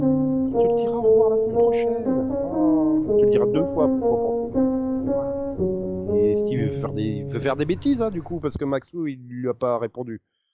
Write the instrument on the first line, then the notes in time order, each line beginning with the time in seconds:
tuba
0.00 C4
0.53 A#3
1.01 A3
1.53 A#3
2.05 C4
2.30 C#4
2.51 D#4
3.07 G#3
3.53 C#4
3.78 C4
4.01 A#3
4.54 C4
5.06 C#4
5.58 F#3
6.07 G#3
6.55 C#3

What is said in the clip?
te le dira au revoir la semaine prochaine. Oh, il te le dira deux fois pour compenser. Voilà. Non mais Steve veut faire des, il veut faire des bêtises, hein, du coup, parce que Maxou, il lui a pas répondu.